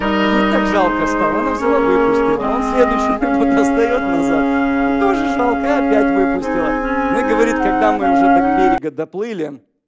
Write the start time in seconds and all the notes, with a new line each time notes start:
0.00 G3 D#4 A#4 D#5
0.78 G#3 G#4 C5
1.57 A#3 C#4 C#5
2.38 G#3 C4 D#5
3.19 C#4 F5
4.00 C#3
5.60 C#4
6.40 C4 D#4 G#5
6.80 C#4
7.20 D#4
7.57 F#5
7.99 C#4 F5
8.39 D#4 F#5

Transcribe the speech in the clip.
Ей так жалко стало. Она взяла, выпустила. Он следующую рыбу достает назад. Ну, тоже жалко, и опять выпустила. Ну и говорит, когда мы уже до берега доплыли,